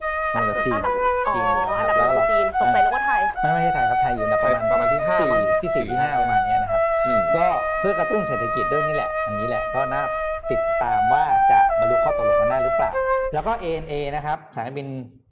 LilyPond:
\new Staff \with { instrumentName = "flute" } { \time 4/4 \tempo 4 = 144 dis''2 b'4 cis''4 | dis''4 e''4 fis''4 gis''4 | fis''2 dis''4 e''4 | dis''4. e''8 fis''2 |
e''2 dis''2~ | dis''1~ | dis''4 e''4 fis''4 g''4 | e''4 d''4 e''4 c''4 | }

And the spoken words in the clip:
รองจากจีนอันดับอ๋อจีนอยู่นะคอันรัดับบหนึ่งแล้วคือจีนตกใจนึกว่าไทย ไม่ไม่ใช่ไทยครับไทยอยู่อันดับประมาณไทยประมาณที่ห้ามั้งสี่ที่สี่สี่ที่ห้าห้าประมาณเนี้ยนะครับอืมก็เพื่อกระตุ้นเศรษฐกิจด้วยนี่แหละ อันนี้แหละก็น่าติดตามว่าจะบรรลุข้อตกลงกันได้หรือเปล่า แล้วก็ ANA นะครับสายการบิน